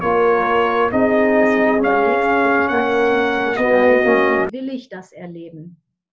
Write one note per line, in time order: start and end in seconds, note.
0.00 0.91 A#3
0.00 0.91 F4
0.00 0.91 A#4
0.00 0.90 C#5
0.91 1.81 C4
0.91 1.78 D#4
0.91 2.71 G#4
0.91 1.81 D#5
1.78 3.57 C#4
1.78 2.70 C#4
1.78 2.68 F5
2.68 3.57 A#3
2.68 3.60 A#4
2.68 3.56 F#5
3.56 4.02 B3
3.56 4.04 B3
3.56 4.49 F#4
3.56 4.46 D#5
4.03 4.48 A#3
4.03 4.48 C#4